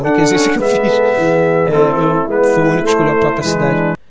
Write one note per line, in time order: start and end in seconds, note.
0.00 0.31 D4
0.00 0.59 D4
0.00 0.57 A4
0.00 0.60 F#5
0.31 0.57 C#4
0.57 1.15 G#3
0.57 1.70 B3
0.57 0.87 B4
0.57 1.72 E5
0.87 1.16 A4
1.17 1.70 E3
1.17 1.73 G#4
1.70 2.26 A3
1.70 2.28 C4
1.70 3.68 E4
1.70 2.28 A4
2.27 2.82 G#3
2.27 2.83 B3
2.27 2.86 B4
2.82 3.39 A3
2.82 3.40 A3
2.82 3.41 C5
3.41 3.95 E3
3.41 3.95 G#3
3.41 3.95 B4
3.68 3.95 D4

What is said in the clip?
É a única exigência que eu fiz. É, eu fui o único que escolheu a própria cidade